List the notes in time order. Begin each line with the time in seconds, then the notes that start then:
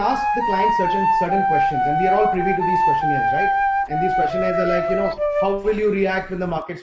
0.00 G#5
0.40 A#5
0.83 A5
1.28 G5
1.70 F#5
2.37 G5
2.59 A5
3.00 G5
3.88 F#5
4.29 E5
5.17 D5